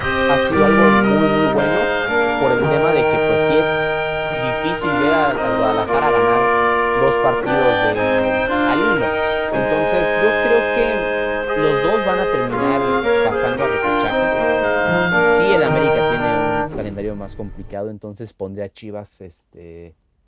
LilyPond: <<
  \new Staff \with { instrumentName = "oboe" } { \time 4/4 \tempo 4 = 115 dis''4 d''4 dis''4 f''4~ | f''4 g''2.~ | g''4~ g''16 f''4 dis''4 d''8.~ | d''2~ d''16 g''4 gis''8 g''16~ |
g''16 f''4 g''4 gis''4.~ gis''16~ | gis''2 dis''2 | f''2 g''2 | f''2 g''2 | }
  \new Staff \with { instrumentName = "clarinet" } { \time 4/4 c''4 ais'2 c''4 | ais'1~ | ais'2~ ais'8. a'8 ais'8.~ | ais'2~ ais'16 d''4 c''8.~ |
c''8. ais'4. c''4.~ c''16~ | c''1 | gis'4 cis''8 c''8 ais'4 c''4~ | c''4 ais'2. | }
  \new Staff \with { instrumentName = "trombone" } { \time 4/4 g'4. f'8 dis'2 | d'4 dis'2.~ | dis'4~ dis'16 f'4 dis'4 f'8.~ | f'2~ f'16 d'4 dis'8.~ |
dis'16 f'4 dis'2~ dis'8.~ | dis'2 gis'2 | f'4 ais'8 gis'8 g'8 f'8 dis'4~ | dis'4 d'4 dis'4 d'4 | }
  \new Staff \with { instrumentName = "double bass" } { \time 4/4 c'4 g2 gis4 | ais4 dis2.~ | dis16 dis'4 d'4 c'4 ais8.~ | ais2~ ais16 b4 c'8.~ |
c'16 d'4 dis'4 gis4.~ gis16~ | gis1 | cis'8 c'8 ais4 dis'8 d'8 c'8 ais8 | gis8 f8 ais4 dis2 | }
>>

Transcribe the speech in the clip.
ha sido algo muy, muy bueno por el tema de que pues sí es difícil ver al Guadalajara ganar dos partidos de al hilo. Entonces yo creo que los dos van a terminar pasando a repechaje. Si el América tiene un calendario más complicado, entonces pondría a Chivas este,